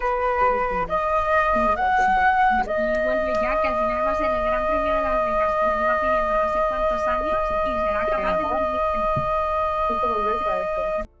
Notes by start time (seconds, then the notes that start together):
0.00 B4
0.88 D#5
1.76 F#5
2.66 D#5